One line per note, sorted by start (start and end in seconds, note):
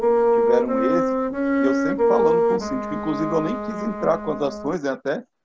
0.00 0.65 A#3
0.66 1.31 C4
1.31 1.96 C#4
1.97 2.59 A#3
2.59 4.71 G#3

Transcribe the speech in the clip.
tiveram êxito, e eu sempre falando com o síndico, inclusive eu nem quis entrar com as ações, né, até